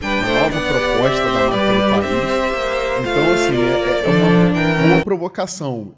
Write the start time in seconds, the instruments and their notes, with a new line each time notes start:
0.01 cello G3, viola D4, violin B4 G5
0.23 cello A3, violin C5
0.50 cello B3, violin D5 F#5
0.76 viola G4
1.01 cello C4, violin E5
1.25 violin C5
1.51 cello G3, violin B4 D5
2.00 cello C4, violin C5 E5
2.53 cello A#3
3.02 cello A3, viola F4, violin F5
3.51 cello A#3, violin A#4 D5
4.01 cello F3, viola D4, violin A4
4.54 cello E3, violin A#4 G5
4.75 viola C#4